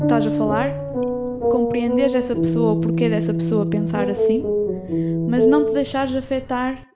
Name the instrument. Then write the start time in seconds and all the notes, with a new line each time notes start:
tuba
0.00 D4
0.48 C#4
0.93 B3
1.41 A#3
1.87 B3
2.33 E3
3.94 B3
4.16 A3
4.42 G#3
4.65 F#3
4.88 E3
5.36 A3